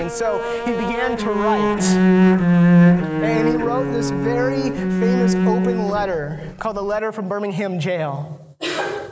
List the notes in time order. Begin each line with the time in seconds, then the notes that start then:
0.00 A#3
1.18 G#3
1.78 F#3
2.38 F3
2.99 D#3
3.62 C#3
4.76 F#3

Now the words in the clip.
And so he began to write. And he wrote this very famous open letter called the Letter from Birmingham Jail.